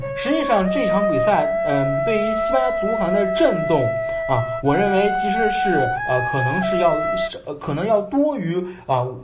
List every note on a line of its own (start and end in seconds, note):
0.00 0.64 C#5
0.64 1.30 D#5
1.31 4.64 E5
4.64 5.96 F#5
5.96 6.62 G#5
6.62 7.28 E5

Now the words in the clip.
实际上这场比赛，嗯，对于西班牙足坛的震动啊，我认为其实是呃，可能是要呃，可能要多于啊，